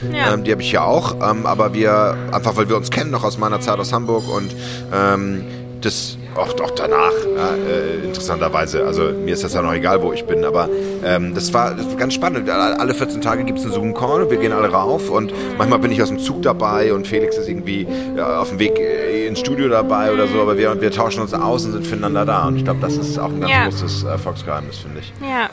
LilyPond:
\new Staff \with { instrumentName = "tuba" } { \time 4/4 \tempo 4 = 79 b,1~ | b,1~ | b,8 b8 a8 g4 fis4 g8~ | g8 c'8 ais8 a8 g8 f4 c'8~ |
c'8 d'4 c'8 ais8 a4 g8~ | g8 c'4 f8 g8 a8 f8 c'8 | b8 a4 b8 c'4 g4 | e4 d8 c8 d4 g,4 | }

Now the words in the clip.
ja. ähm, die habe ich ja auch, ähm, aber wir, einfach weil wir uns kennen, noch aus meiner. Zeit aus Hamburg und ähm, das auch, auch danach, ja, äh, interessanterweise. Also mir ist das ja noch egal, wo ich bin, aber ähm, das, war, das war ganz spannend. Alle 14 Tage gibt es einen Zoom-Call und wir mhm. gehen alle rauf und mhm. manchmal bin ich aus dem Zug dabei und Felix ist irgendwie ja, auf dem Weg äh, ins Studio dabei mhm. oder so, aber wir, wir tauschen uns aus und sind füreinander da und ich glaube, das ist auch ein ganz ja. großes Erfolgsgeheimnis, finde ich. Ja.